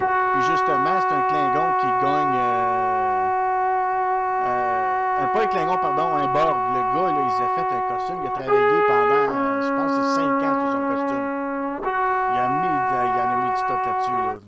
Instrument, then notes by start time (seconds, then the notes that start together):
trombone
0.00 F#4
8.47 G#4
9.29 C#4
11.84 F#4